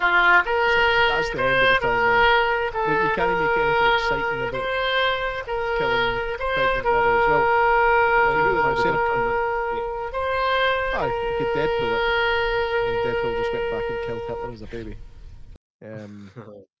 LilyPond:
\new Staff \with { instrumentName = "oboe" } { \time 4/4 \tempo 4 = 132 f'4 ais'2 c''4 | ais'2 a'4 ais'4~ | ais'2 c''2 | ais'2 c''4 ais'4~ |
ais'1~ | ais'2~ ais'16 c''4.~ c''16~ | c''16 ais'2.~ ais'8.~ | ais'1 | }